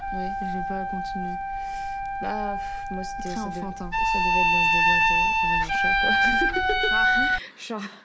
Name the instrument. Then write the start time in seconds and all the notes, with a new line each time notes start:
oboe
0.00 G5
3.91 A5
5.68 G5
6.52 F#5